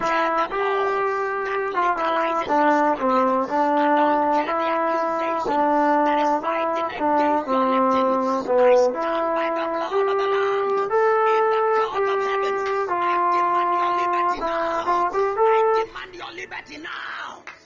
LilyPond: \new Staff \with { instrumentName = "trombone" } { \time 4/4 \tempo 4 = 121 e'4 g'2~ g'8 f'8 | e'4 d'4 c'4 d'4~ | d'4 e'2 d'4~ | d'4 e'4 d'4 c'4~ |
c'4 b4 e'2 | g'2 a'2 | g'2 f'2~ | f'4 e'4 f'8 g'8 a'4 | }